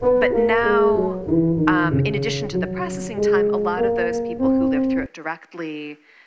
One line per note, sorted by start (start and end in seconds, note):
0.01 0.33 B3
0.33 0.63 A#3
0.63 0.95 G#3
0.95 1.26 F#3
1.27 1.57 E3
1.57 1.88 D#3
1.91 2.53 C#3
2.53 3.16 F#3
3.16 3.77 G#3
3.77 4.39 A#3
4.39 5.02 C4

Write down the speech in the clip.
but now, um, in addition to the processing time, a lot of those people who lived through it directly,